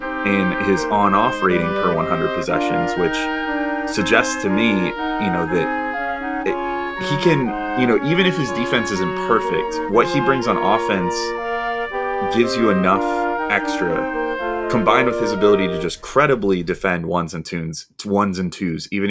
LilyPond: <<
  \new Staff \with { instrumentName = "flute" } { \time 4/4 \tempo 4 = 121 c''2. d''4 | dis''4 f''4 g''2 | gis''2 fis''4 gis''4 | f''8 fis''8 gis''4 ais''4 fis''4 |
gis''2 ais''2 | gis''4 ais''2 f''4 | g''4 dis''4 f''4 g''4~ | g''4 f''8 dis''8 d''4 dis''4 | }
  \new Staff \with { instrumentName = "oboe" } { \time 4/4 g'2 c''4 b'4 | c''4 ais'2. | c''4 ais'2 gis'4~ | gis'4 cis''2 c''4 |
cis''1 | c''4 cis''4 d''2~ | d''4 c''4 ais'2 | c''2 ais'2 | }
  \new Staff \with { instrumentName = "clarinet" } { \time 4/4 dis'2. g'4~ | g'4 f'4 dis'2~ | dis'4 f'4 dis'2 | cis'8 dis'8 f'4 fis'8 f'8 dis'4 |
cis'8 fis'8 f'4 fis'4. dis'8 | f'2. ais'4 | g'2 f'4 dis'4~ | dis'4 f'2 g'4 | }
  \new Staff \with { instrumentName = "bassoon" } { \time 4/4 c'4. ais8 gis4 g4 | c'4 d'4 dis'4 d'4 | c'4 d'4 dis'4 c'4 | cis'4 cis4 fis4 gis4 |
cis'4 cis4 fis4 ais4 | f4 ais2. | b4 c'4 d'4 dis'8 d'8 | c'8 ais8 a4 ais4 dis4 | }
>>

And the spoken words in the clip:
in his on off rating per 100 possessions, which suggests to me, you know, that it, he can you know, even if his defense isn't perfect, what he brings on offense gives you enough extra combined with his ability to just credibly defend ones and twos, ones and twos, even